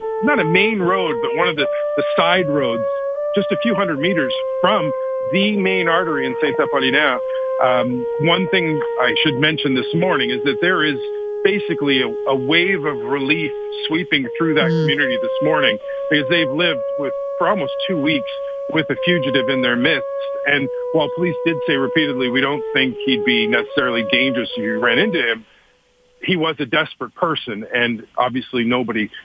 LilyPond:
\new Staff \with { instrumentName = "horn" } { \time 4/4 \tempo 4 = 76 a'4 ais'4 d''4 cis''4 | d''4 c''2 ais'4~ | ais'4 c''4 ais'2 | gis'1~ |
gis'2 ais'4 c''4 | cis''8 c''8 cis''2. | c''4 cis''4 b'2~ | b'8 a'8 gis'4 cis''4 b'4 | }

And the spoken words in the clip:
not a main road, but one of the, the side roads, just a few hundred meters from the main artery in Saint Apollinaire. Um, one thing I should mention this morning is that there is basically a, a wave of relief sweeping through that mm. community this morning because they've lived with for almost two weeks with a fugitive in their midst. And while police did say repeatedly, we don't think he'd be necessarily dangerous if you ran into him, he was a desperate person, and obviously nobody